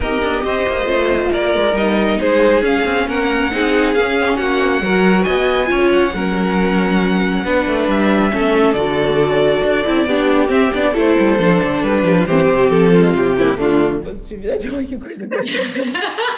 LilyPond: <<
  \new Staff \with { instrumentName = "violin" } { \time 4/4 \tempo 4 = 137 dis''2. d''4 | dis''4 c''4 f''4 fis''4~ | fis''4 f''4 fis''2 | gis''4. fis''2~ fis''8~ |
fis''2 e''2 | d''1 | e''8 d''8 c''2 b'4 | c''4 a'4 g'4 f'4 | }
  \new Staff \with { instrumentName = "violin" } { \time 4/4 ais'4 c''2 ais'4~ | ais'4 gis'2 ais'4 | gis'2 fis'4 ais'4 | dis''4 cis''4 ais'2~ |
ais'4 b'2 a'4~ | a'2. g'4~ | g'4 a'2~ a'8 g'16 f'16 | g'4. f'4 e'8 d'4 | }
  \new Staff \with { instrumentName = "viola" } { \time 4/4 g'2 f'2 | dis'2 cis'2 | dis'4 cis'2 fis'4~ | fis'4 f'4 cis'2~ |
cis'4 d'2 cis'4 | fis'2~ fis'8 e'8 d'4 | c'8 d'8 e'4 d'2 | c'2~ c'8 ais8 a4 | }
  \new Staff \with { instrumentName = "cello" } { \time 4/4 dis'8 d'8 c'8 ais8 a4 ais8 gis8 | g4 gis4 cis'8 c'8 ais4 | c'4 cis'4 ais4 fis4 | b4 cis'4 fis2~ |
fis4 b8 a8 g4 a4 | d2 d'8 c'8 b4 | c'8 b8 a8 g8 f8 d8 g8 f8 | e8 c8 f4 c4 d4 | }
>>